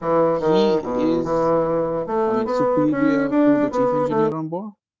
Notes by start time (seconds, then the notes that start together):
0.01 E3
0.40 D#3
0.83 B2
1.24 E3
2.06 A3
2.45 B3
2.91 C#4
3.30 D4
3.70 B3
4.09 A3